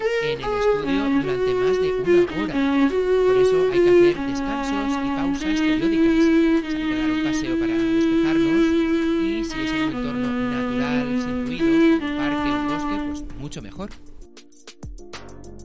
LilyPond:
\new Staff \with { instrumentName = "viola" } { \time 4/4 \tempo 4 = 145 ais'4 gis'4 cis'4 fis'4~ | fis'4 f'8 dis'8 cis'4 fis'4~ | fis'4 f'4 cis'2~ | cis'4 dis'4 e'2 |
dis'2 e'2~ | e'2. dis'4 | b1 | e'4 d'2. | }